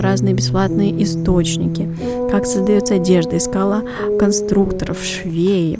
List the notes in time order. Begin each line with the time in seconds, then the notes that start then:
0.00 B2
0.65 E3
2.00 B3
3.97 G#3
4.63 F#3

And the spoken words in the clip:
разные бесплатные источники, как создается одежда, искала конструкторов, швей,